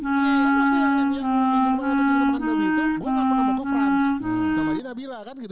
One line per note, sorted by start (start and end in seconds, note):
0.00 1.20 C#4
1.20 1.79 C4
1.79 2.38 C#4
2.38 2.98 D#4
3.02 3.60 C4
3.60 4.19 C#4
4.19 4.79 D#4